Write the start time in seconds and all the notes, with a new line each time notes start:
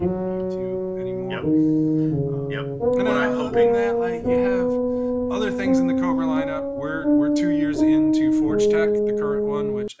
0.00 F#3
1.42 D#3
2.10 C#3
2.80 B3
3.52 A#3
4.24 B3
5.64 C4
6.34 C#4
7.03 D4
7.77 D#4
8.48 G#3